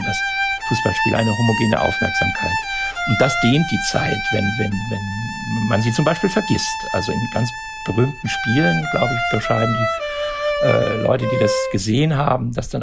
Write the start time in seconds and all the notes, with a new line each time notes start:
0.00 G5
0.60 A5
1.15 A#5
1.76 G5
2.34 A5
2.63 G5
2.95 F5
3.53 G5
4.71 A5
8.25 G5
8.82 F5
9.43 E5
9.99 D5
11.20 C5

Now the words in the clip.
dass Fußballspiel eine homogene Aufmerksamkeit. Und das dehnt die Zeit, wenn, wenn, wenn man sie zum Beispiel vergisst. Also in ganz berühmten Spielen, glaube ich, beschreiben die äh, Leute, die das gesehen haben, dass dann